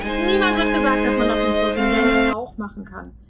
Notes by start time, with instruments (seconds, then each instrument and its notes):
0.00 cello G#3, viola D#4, violin C5 G#5
1.17 violin D#5
1.75 cello A3, viola C4, violin F5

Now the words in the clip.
Niemand hat gesagt, dass man das in Social Media nicht auch machen kann.